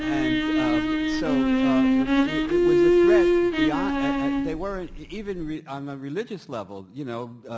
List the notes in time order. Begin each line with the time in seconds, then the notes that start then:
0.00 D#4
1.24 C4
2.05 C#4
2.26 D#4
2.50 F4
3.52 D#4
3.71 C#4